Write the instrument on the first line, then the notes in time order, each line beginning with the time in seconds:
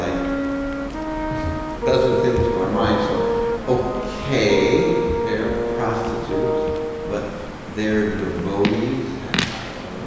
bassoon
0.00 C#4
0.92 D#4
1.80 A#3
2.71 B3
3.13 A#3
3.61 G#3
4.47 A#3
5.38 A#2
6.27 D#3